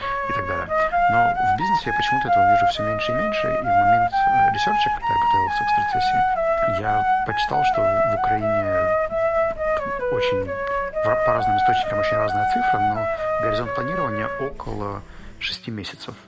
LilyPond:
\new Staff \with { instrumentName = "flute" } { \time 4/4 \tempo 4 = 132 cis''4. dis''8 f''4 fis''8 ais''8 | gis''4 f''4 dis''2 | f''4 g''4 gis''4 ais''4 | gis''4 fis''4 e''4 fis''4 |
gis''8 fis''8 e''4 fis''8 e''8 dis''4 | e''4 dis''8 cis''8 b'4 cis''4 | dis''4 fis''4 dis''4 fis''4~ | fis''8 e''8 dis''4 cis''2 | }